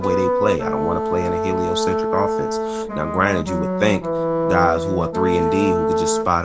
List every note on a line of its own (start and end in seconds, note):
0.00 0.57 B3
0.58 2.85 A3
2.88 3.44 G#3
3.45 4.00 F#3
4.00 5.12 E3
5.12 6.25 A3